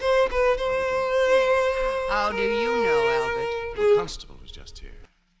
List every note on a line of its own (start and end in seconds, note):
0.00 0.29 C5
0.30 0.57 B4
0.57 2.30 C5
2.30 3.74 A#4
3.76 4.04 G#4